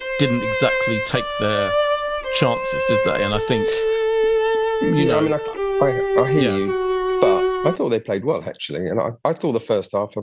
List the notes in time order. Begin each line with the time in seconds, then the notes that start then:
0.00 C5
1.12 D5
2.23 C5
3.32 A4
5.56 G4
6.67 F#4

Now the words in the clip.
didn't exactly take their chances, did they? And I think you yeah, know, I mean, I I, I hear yeah. you, but I thought they played well actually, and I, I thought the first half I